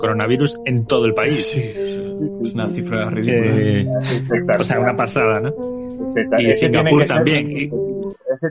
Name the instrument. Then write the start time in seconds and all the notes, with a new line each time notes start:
tuba
0.00 A#3
0.89 A3
1.74 G3
2.56 F3
3.44 C3
4.27 F3
4.70 G3
5.15 A3
5.56 B3
5.98 C4
6.44 A3
6.87 F3
7.28 D3
7.73 G3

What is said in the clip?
coronavirus en todo el país. Sí, es una cifra ridícula. Eh, o sea, una pasada, ¿no? Y Singapur también. Ese